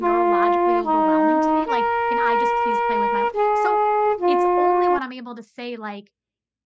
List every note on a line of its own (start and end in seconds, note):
0.00 0.82 F4
0.82 1.65 D#4
1.65 3.32 A#4
3.33 4.16 G#4
4.17 4.98 F4